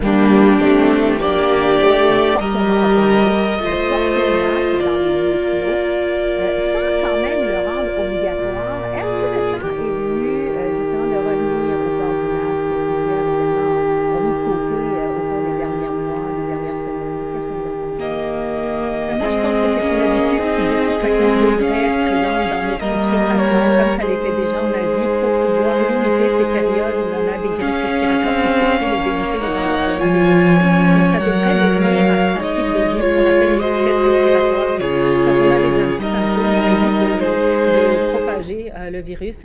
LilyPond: <<
  \new Staff \with { instrumentName = "violin" } { \time 4/4 \tempo 4 = 50 g'4 d''4 dis''2 | d''1 | ais'1~ | ais'2. dis''4~ |
dis''2 f''4 dis''8 cis''8 | c''2. f''4~ | f''8 fis''8 gis''4 fis''8 f''8 dis''8 cis''8 | dis''4 cis''4 dis''4 c''4 | }
  \new Staff \with { instrumentName = "violin" } { \time 4/4 d'4 g'4 ais'4 c''4 | ais'2.~ ais'8 gis'8 | g'1~ | g'1 |
gis'2. ais'4 | gis'1 | cis''1 | c''4 gis'4 ais'4 gis'4 | }
  \new Staff \with { instrumentName = "viola" } { \time 4/4 ais8 c'8 d'4 g'4 f'4~ | f'1 | dis'1~ | dis'2. ais4 |
c'8 cis'8 dis'8 c'8 cis'4 ais4 | dis'2. cis'4~ | cis'8 dis'8 f'8 cis'8 ais'4 dis'8 f'8 | fis'4 f'4 dis'2 | }
  \new Staff \with { instrumentName = "cello" } { \time 4/4 g8 a8 ais8 a8 g4 a4 | ais2. ais,4 | dis1~ | dis1 |
gis8 ais8 c'8 gis8 cis'4 g4 | gis2. cis'8 c'8 | ais4 f4 fis4 gis4~ | gis4 cis4 g4 gis4 | }
>>